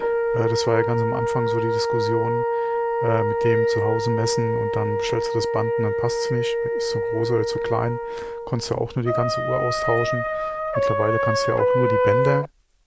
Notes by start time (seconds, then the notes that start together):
0.00 A#4
9.05 D#5
10.73 C#5
11.58 B4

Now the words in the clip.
Äh, das war ja ganz am Anfang so die Diskussion äh, mit dem zu Hause messen und dann bestellst du das Band und dann passt es nicht, ist zu groß oder zu klein, konntest du auch nur die ganze Uhr austauschen. Mittlerweile kannst du ja auch nur die Bänder